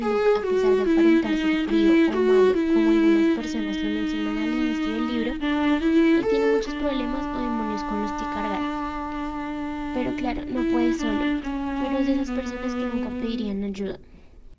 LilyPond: \new Staff \with { instrumentName = "viola" } { \time 4/4 \tempo 4 = 142 gis'4 fis'4 e'4 dis'4 | e'4 fis'4 e'2 | dis'1~ | dis'8. d'4 e'4 a'4 d'16~ |
d'1~ | d'1~ | d'4 e'4 d'4 cis'4~ | cis'4 b2. | }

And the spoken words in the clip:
Luke, a pesar de aparentar ser frío o malo, como algunas personas lo mencionan al inicio del libro, él tiene muchos problemas o demonios con los que cargar. Pero claro, no puede solo, pero es de esas personas que nunca pedirían ayuda.